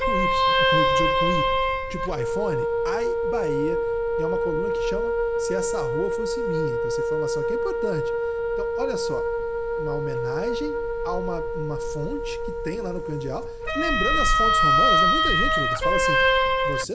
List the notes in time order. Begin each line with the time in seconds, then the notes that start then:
0.00 C5
2.08 A#4
13.66 D#5
15.81 C5